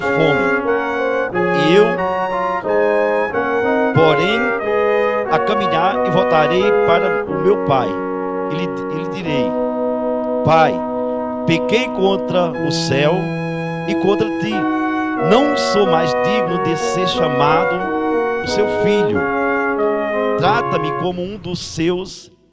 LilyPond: <<
  \new Staff \with { instrumentName = "trumpet" } { \time 4/4 \tempo 4 = 91 f''4 fis''4 gis''4 ais''4 | gis''4 fis''4 f''4 dis''4 | cis''4 dis''4 f''4 fis''4~ | fis''1~ |
fis''2. gis''4~ | gis''2 fis''4 e''4 | dis''4 cis''4 dis''8 f''8 fis''4~ | fis''4 f''4 dis''4 cis''4 | }
  \new Staff \with { instrumentName = "horn" } { \time 4/4 gis'4 ais'8 c''8 cis''2 | c''4 ais'4 gis'8 ais'8 b'4 | cis''4 b'2 ais'4~ | ais'2 b'2~ |
b'1~ | b'2. cis''4 | b'4 ais'8 cis''8 b'4 ais'4 | gis'1 | }
  \new Staff \with { instrumentName = "trombone" } { \time 4/4 cis'2 gis'4 fis'8 f'8 | dis'4 cis'8 dis'8 f'8 g'8 gis'4 | fis'2 gis'4 cis'4~ | cis'2 dis'2~ |
dis'2. e'4~ | e'2 fis'2~ | fis'1 | dis'4 cis'4. c'8 f'4 | }
  \new Staff \with { instrumentName = "tuba" } { \time 4/4 cis'8 c'8 ais4 f4 fis4 | gis4 ais8 c'8 cis'4 gis4 | ais4 b4 gis4 fis4~ | fis2 b2~ |
b2. e4~ | e4 e'4 dis'4 ais4 | b4 fis8 ais8 b8 cis'8 dis'8 ais8 | b8 gis8 cis'4 gis4 cis4 | }
>>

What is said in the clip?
fome. E eu, porém, a caminhar e voltarei para o meu pai, e lhe, e lhe direi: Pai, pequei contra o céu e contra ti, não sou mais digno de ser chamado o seu filho. Trata-me como um dos seus